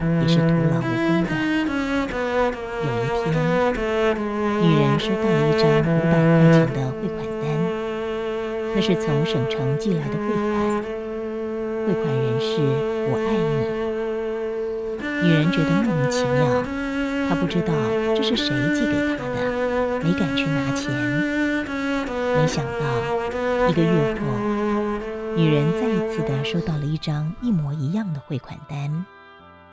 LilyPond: \new Staff \with { instrumentName = "cello" } { \time 4/4 \tempo 4 = 72 e4 e'8 dis'8 cis'8 b8 ais4 | b8 a8 gis4 a4 e4 | a1 | gis4 a2.~ |
a2 d'8 cis'8 b4 | cis'4 a4 d'4 b4 | cis'4 d'4 cis'8 b8 ais4 | b8 a8 gis4 a2 | }